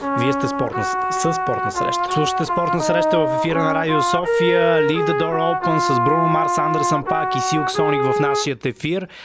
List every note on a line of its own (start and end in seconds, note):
0.00 0.71 C#4
0.71 1.75 F#4
1.75 2.09 F4
2.09 2.44 F#4
2.48 2.78 F4
2.78 3.48 D#4
3.52 3.87 C#4
3.87 4.23 F4
4.24 4.94 A#4
4.94 5.30 G#4
5.31 5.61 F#4
5.61 7.02 F4
7.06 7.74 F#4
7.74 8.45 G#4